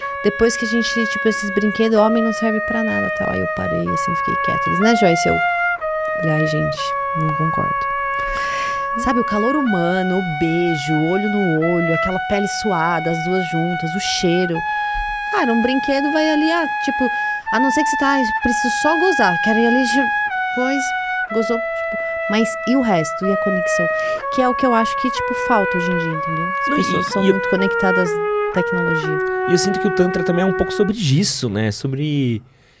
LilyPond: \new Staff \with { instrumentName = "trumpet" } { \time 4/4 \tempo 4 = 62 cis''2 dis''2 | cis''4 f''4 dis''4 cis''4~ | cis''2 fis''2 | e''8 fis''2~ fis''8 gis''4~ |
gis''2 a''4 gis''4~ | gis''4 fis''4 e''2 | dis''4 cis''4 b'4 cis''4 | b'8 ais'8 gis'8 ais'8 fis'2 | }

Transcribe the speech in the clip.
depois que a gente, tipo, esses brinquedos, homem não serve pra nada, tal. Aí eu parei, assim, fiquei quieta. Eles, né, Joyce? Eu, olha, ai, gente, não concordo. Sabe, o calor humano, o beijo, o olho no olho, aquela pele suada, as duas juntas, o cheiro. Cara, um brinquedo vai ali, ah, tipo, a não ser que você tá, ah, eu preciso só gozar, quero ir ali, tipo, pois, gozou, tipo, mas e o resto, e a conexão? Que é o que eu acho que, tipo, falta hoje em dia, entendeu? As Não, pessoas e- são e eu- muito conectadas à tecnologia. E eu sinto que o Tantra também é um pouco sobre isso, né? Sobre.